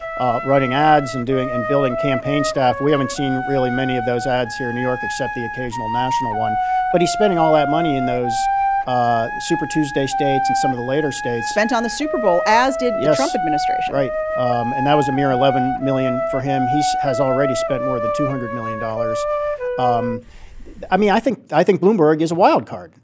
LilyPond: \new Staff \with { instrumentName = "flute" } { \time 4/4 \tempo 4 = 95 e''2 dis''4 e''8 dis''8 | cis''4 fis''2 gis''4~ | gis''4 ais''4 fis''4 f''4~ | f''4 g''4 gis''2 |
g''4 gis''2 dis''4 | e''4 fis''4 dis''4 gis''4 | fis''4 e''4 fis''4 e''4 | d''4 cis''4 d''4 b'4 | }